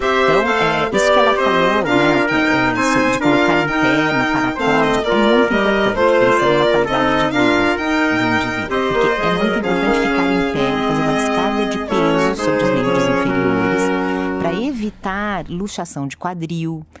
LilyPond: <<
  \new Staff \with { instrumentName = "violin" } { \time 4/4 \tempo 4 = 131 e''4 f''4 d''4 dis''4 | f''4 g''4 gis''4 f''4 | g''2 f''8 dis''8 d''4 | dis''4 c''4 d''4 dis''4 |
f''4 g''2 dis''4~ | dis''4 f''2 dis''4~ | dis''2 cis''4 c''4 | cis''4 ais'2. | }
  \new Staff \with { instrumentName = "trumpet" } { \time 4/4 c''2 d''4 c''4 | ais'2 c''4 ais'4~ | ais'2 c''4 ais'4~ | ais'4 c''4. ais'8 a'4 |
ais'2. c''4~ | c''8 ais'8 gis'2.~ | gis'2 e'8 fis'8 gis'4~ | gis'4 fis'2. | }
  \new Staff \with { instrumentName = "clarinet" } { \time 4/4 g'4 a'4 g'2 | f'4 dis'2 f'4 | dis'2 c'4 f'4 | g'4 f'2 dis'4 |
f'4 dis'2 g'4 | gis'4 cis'2 c'4~ | c'2 cis'4 dis'4 | cis'1 | }
  \new Staff \with { instrumentName = "bassoon" } { \time 4/4 c'4 a4 b4 c'4 | d'4 dis'4 c'4 d'4 | dis'2 a4 ais4 | g4 a4 ais4 c'4 |
d'4 dis'2 c'8 ais8 | gis8 fis8 f8 dis8 cis4 gis4~ | gis2 a4 gis8 fis8 | f4 fis2. | }
>>